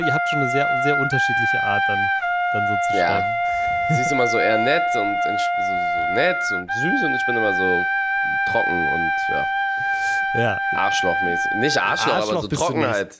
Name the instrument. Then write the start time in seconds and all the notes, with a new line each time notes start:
trumpet
0.00 F5
1.10 G5
2.21 F5
6.67 G5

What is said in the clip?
Ihr habt schon eine sehr, sehr unterschiedliche Art, dann, dann so zu schreiben. Ja. Sie ist immer so eher nett und so, so nett und süß und ich bin immer so trocken und ja. Ja. Arschlochmäßig. Nicht Arschloch, Arschloch aber so Trockenheit.